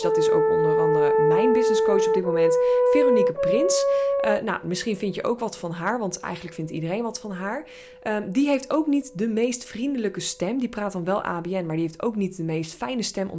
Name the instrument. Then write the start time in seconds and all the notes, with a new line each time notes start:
horn
0.00 A4
2.23 B4
3.34 C#5
4.44 B4